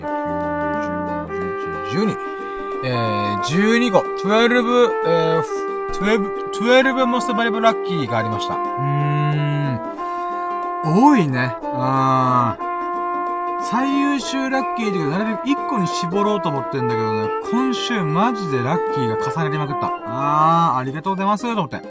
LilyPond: \new Staff \with { instrumentName = "trombone" } { \time 4/4 \tempo 4 = 93 d'2 g'2~ | g'8 f'4 g'2 a'8~ | a'8 g'2 f'4 g'8~ | g'8 f'2 e'4 f'8~ |
f'4. e'8 d'8 e'4 f'8~ | f'2 e'8 f'8 g'8 e'8 | f'4 e'4 a'4 g'4~ | g'4 a'4 g'8 f'8 e'4 | }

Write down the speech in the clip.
9、10、11、12。えー、12個、12、えー、12、12 most valuable lucky がありました。うーん。多いね。うん。最優秀ラッキーっていうかなるべく1個に絞ろうと思ってんだけどね、今週マジでラッキーが重なりまくった。あー、ありがとうございます、と思って。